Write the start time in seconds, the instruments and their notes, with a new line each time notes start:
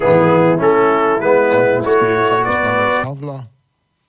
0.00 tuba E3, trombone B3, horn E4, trumpet G#4
0.57 tuba A3, trombone C#4, trumpet A4
1.20 tuba G#3, trombone B3, trumpet B4
1.84 tuba A3, trombone F#4, trumpet C#5
2.43 tuba B3, horn B4, trumpet D5